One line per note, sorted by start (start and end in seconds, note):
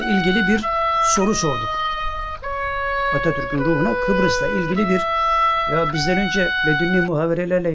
0.00 0.59 F#5
0.62 1.19 E5
1.19 2.37 D#5
2.42 3.58 C#5
3.58 4.75 B4
4.75 5.93 E5
5.93 7.08 F#5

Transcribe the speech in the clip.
ilgili bir soru sorduk. Atatürk'ün ruhuna Kıbrıs'la ilgili bir ya bizden önce ledünni muhaverelerle